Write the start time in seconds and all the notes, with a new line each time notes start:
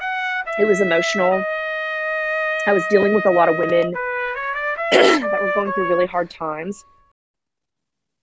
0.00 F#5
0.46 E5
1.31 D#5
3.94 B4
4.35 C#5
4.54 D5
4.76 E5
5.22 D5
5.65 C#5